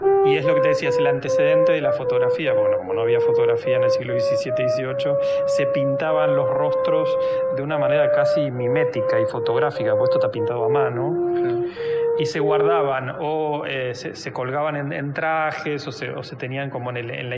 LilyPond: \new Staff \with { instrumentName = "horn" } { \time 4/4 \tempo 4 = 148 g'4 c''4 b'4 c''4~ | c''8 d''8 b'4 c''4 ais'4~ | ais'4 c''4 cis''4 dis''4 | cis''2. c''4~ |
c''2. d''4~ | d''4 b'4 c''4 ais'4 | c''4. ais'8 a'4 f'4~ | f'4 ais'4. gis'4. | }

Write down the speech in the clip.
Y es lo que te decía, es el antecedente de la fotografía. Bueno, como no había fotografía en el siglo XVII y XVIII, se pintaban los rostros de una manera casi mimética y fotográfica, pues esto está pintado a mano. Y se guardaban o eh, se, colgaban en, trajes o se, tenían como en, la